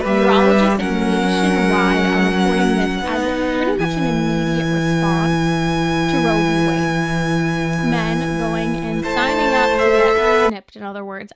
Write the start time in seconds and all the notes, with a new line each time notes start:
0.00 G3 G4 B4 E5
0.78 F#3 C#4 A#4 F#5
3.01 B3 D#4 B4
3.78 E3 E4 G#5
9.02 A3 C5 A5
9.78 A4 E5
10.16 B3 B4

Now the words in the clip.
Urologists nationwide are reporting this as pretty much an immediate response to Roe v. Wade. Men going and signing up to get snipped, in other words.